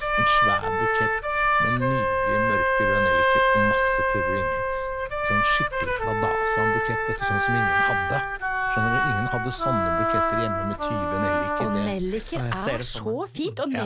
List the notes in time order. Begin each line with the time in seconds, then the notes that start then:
0.00 D5
0.62 A4
1.22 D5
1.80 C5
5.09 D5
5.71 C5
5.86 B4
5.99 A4
7.19 G4
8.40 F#4
9.58 E4
10.77 D4